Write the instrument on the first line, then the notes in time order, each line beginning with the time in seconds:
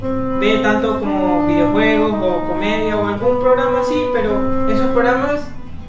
bassoon
0.00 C4
1.03 D4
2.09 D#4
3.19 B3
4.26 C4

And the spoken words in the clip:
Ve tanto como videojuegos o comedia o algún programa así, pero esos programas